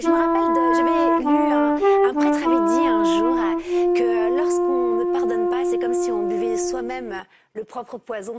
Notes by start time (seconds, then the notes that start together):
0.00 E4
1.21 D4
1.79 G4
2.12 D4
2.41 E4
3.61 F4